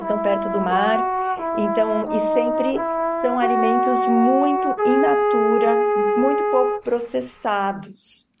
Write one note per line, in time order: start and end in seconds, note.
0.00 0.68 E4
0.71 1.38 F#4
1.38 2.05 E4
2.05 2.74 D#4
2.75 3.41 E4
3.41 4.77 F#4
4.77 6.82 G#4